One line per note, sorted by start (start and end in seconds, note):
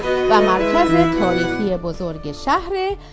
0.00 0.27 B3
0.00 0.57 F#4
0.00 1.68 B4
0.00 0.59 D#5
0.27 0.55 A3
0.57 0.86 G#3
0.57 1.70 E4
0.57 1.15 E5
0.87 1.12 E3
1.12 1.68 B2
1.12 1.72 F#5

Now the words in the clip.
و مرکز تاریخی بزرگ شهر